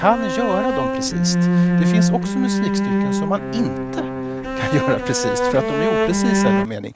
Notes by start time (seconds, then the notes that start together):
0.00 C4
1.11 F3
2.24 G3
3.35 C3
4.44 C4
4.99 B3
5.56 A3
6.10 G3